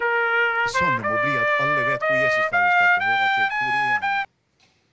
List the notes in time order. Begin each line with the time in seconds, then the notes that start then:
0.00 A#4
0.73 C5
1.03 D5
2.00 D#5
2.51 F5
3.00 G5
3.50 G#5
4.01 G5